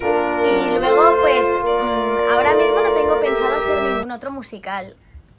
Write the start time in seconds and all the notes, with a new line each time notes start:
0.00 A#3 D4 F4 A#4
0.81 A3 F4 C5
1.61 A#3 A#4 D5
2.44 A3
3.24 G4 E5
3.64 G3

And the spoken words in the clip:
Y Claro. luego, pues, mm, ahora mismo no tengo pensado hacer ningún otro musical.